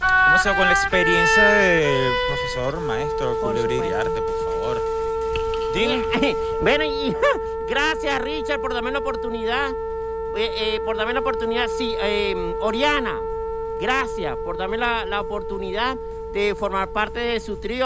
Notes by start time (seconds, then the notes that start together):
0.01 F#4
0.44 G4
0.91 A4
1.83 B4
2.73 A4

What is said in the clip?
¿cómo se llama? Con la experiencia del profesor maestro Culebri de. Arte, por favor. Dime. Bueno, y gracias Richard por darme la oportunidad. eh, eh, por darme la oportunidad. Sí, eh, Oriana, gracias por darme la, la oportunidad de formar parte de su trío.